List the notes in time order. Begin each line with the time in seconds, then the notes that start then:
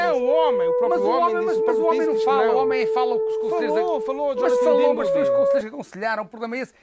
0.00 B4
1.23 A4
4.34 B4
5.00 C#5